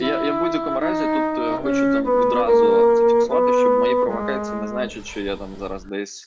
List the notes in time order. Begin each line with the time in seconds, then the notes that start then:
0.00 E4
0.80 D#4
1.62 C#4
2.03 B3
2.45 A#3
3.28 B3
4.07 G#3